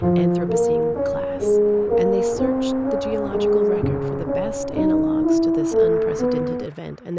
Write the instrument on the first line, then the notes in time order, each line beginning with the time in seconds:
tuba
0.01 F3
0.48 A#3
0.95 C#4
1.39 G#3
1.90 A#3
2.39 C4
2.84 C#4
3.32 G#3
3.82 C#3
4.26 C#4
4.76 D#4
5.24 E4
5.71 A3
6.19 B3